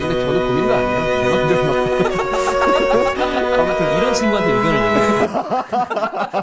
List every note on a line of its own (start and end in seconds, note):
0.00 1.06 B2
0.00 4.19 F#4
0.00 2.08 B4
0.00 2.10 D#5
1.06 2.10 B3
2.10 3.16 A#3
2.10 3.15 C#5
2.10 3.18 C#5
3.15 3.67 B3
3.15 5.25 B4
3.15 4.20 D#5
3.67 4.20 A#3
4.20 5.25 G#3
4.20 5.25 G#4
4.20 5.25 E5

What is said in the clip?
근데 저는 고민도 안 해요. 제 맘대로 막. 아무튼 이런 친구한테 의견을 얘기해.